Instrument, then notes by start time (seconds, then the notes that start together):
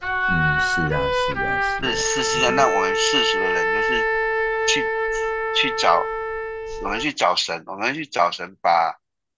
oboe
0.01 F#4
0.90 B4
1.34 G4
1.84 A4